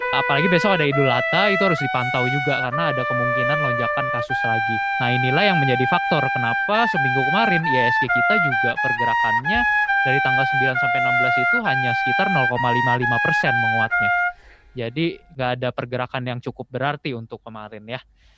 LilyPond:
\new Staff \with { instrumentName = "trumpet" } { \time 4/4 \tempo 4 = 134 b'2 e''2 | fis''2 d''2~ | d''4. g''2~ g''8~ | g''2. a''8 g''8~ |
g''4 a''4 f''4 g''8 gis''8 | ais''4 gis''4 g''2 | f''2 g''2 | ais''4 gis''4 g''4 f''4 | }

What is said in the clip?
Apalagi besok ada Idul Adha itu harus dipantau juga karena ada kemungkinan lonjakan kasus lagi. Nah inilah yang menjadi faktor kenapa seminggu kemarin ISG kita juga pergerakannya dari tanggal 9 sampai 16 itu hanya sekitar 0,55 persen menguatnya. Jadi nggak ada pergerakan yang cukup berarti untuk kemarin ya.